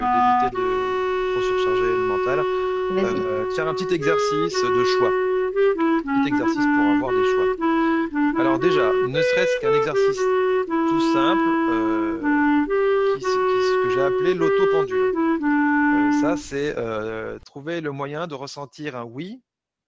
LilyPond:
\new Staff \with { instrumentName = "clarinet" } { \time 4/4 \tempo 4 = 117 b4 fis'2.~ | fis'2.~ fis'8. gis'16~ | gis'8. fis'2 g'8 e'8 cis'16~ | cis'16 d'16 e'16 d'4 fis'4 e'4 d'16~ |
d'16 e'8 fis'4 b'4 a'8 g'8 fis'16~ | fis'8. e'2. d'16~ | d'8. g'4 fis'2~ fis'16 | g'4 fis'8 e'8 d'2 | }